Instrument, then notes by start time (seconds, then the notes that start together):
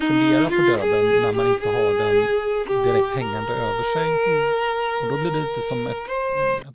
violin
0.00 D#4
0.50 F4
0.80 G#4
1.34 G4
1.60 G#4
2.67 G4
3.20 A#4
6.07 C5